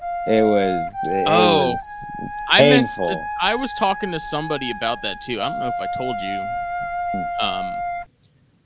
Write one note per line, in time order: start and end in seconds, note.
0.00 0.90 F5
0.92 1.81 G5
1.81 5.37 G#5
5.37 8.06 F5